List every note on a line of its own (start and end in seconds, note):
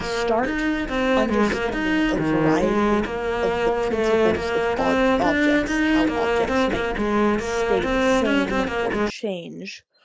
0.00 0.43 A#3
0.44 0.88 D#4
0.88 1.29 C4
1.29 1.51 G#3
1.52 1.72 A#3
1.72 2.16 D#4
2.18 2.60 D#3
2.60 3.04 G#3
3.05 3.91 A#3
3.91 4.35 A3
4.35 4.77 A#3
4.77 5.21 C4
5.22 5.66 D4
5.66 6.08 D#4
6.08 6.48 A#3
6.48 6.70 C4
6.73 6.94 A#3
6.97 7.39 G#3
7.39 7.82 A#3
7.83 8.25 C4
8.25 8.47 C#4
8.50 8.67 C4
8.67 8.89 A#3
8.93 9.10 G#3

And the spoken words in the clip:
start understanding a variety of the principles of objects, how objects might stay the same or change,